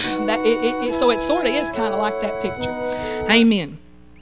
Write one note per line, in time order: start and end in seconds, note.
0.00 0.86 D#4
0.00 0.88 F#4
0.00 1.70 B4
0.00 0.86 F#5
0.86 1.71 E4
0.86 2.58 E4
0.86 1.73 G#5
1.70 2.56 A3
1.70 2.55 C#5
1.70 3.44 F#5
2.56 3.42 B3
2.56 3.44 D#4
2.56 2.99 B4
3.00 3.43 A4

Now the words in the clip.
that it, it, it so it sort of is kind of like that picture. Amen.